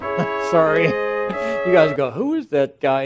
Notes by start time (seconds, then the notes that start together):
0.00 C#4 E4 G#4 C#5
0.64 G#3 G#4 C5 D#5
1.31 C#4 C#5 E5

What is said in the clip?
Sorry. You guys go, who is that guy?